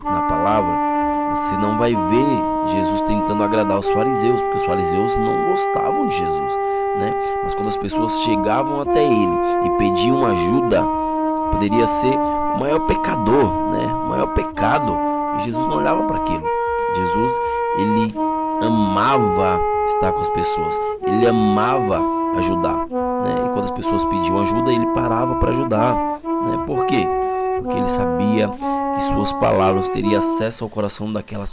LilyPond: \new Staff \with { instrumentName = "saxophone" } { \time 4/4 \tempo 4 = 63 d'2 dis'2 | g'1~ | g'16 dis'4 f'2 dis'8.~ | dis'16 d'4 dis'2 d'8.~ |
d'16 dis'4 ais'4.~ ais'16 dis'4 | gis'2 fis'4 e'4 | b4 e'2 d'8 e'8 | fis'4 b4 cis'4 fis'8 e'8 | }